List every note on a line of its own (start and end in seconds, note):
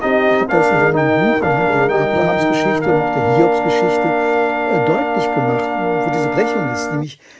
0.00 0.49 C4
0.00 0.48 D#4
0.00 0.48 G4
0.00 0.47 D#5
0.48 0.72 A#3
0.48 0.92 D4
0.48 7.04 A#4
0.48 0.95 F5
0.72 0.92 G#3
0.92 1.39 D#4
0.92 1.42 G5
1.42 1.66 A#3
1.42 1.89 D4
1.42 1.88 F5
1.68 1.90 G#3
1.88 2.13 G3
1.88 2.83 D#4
1.88 2.81 G5
2.14 2.37 F3
2.37 2.84 D#3
2.81 7.04 D4
2.81 7.03 F5
2.87 7.04 A#3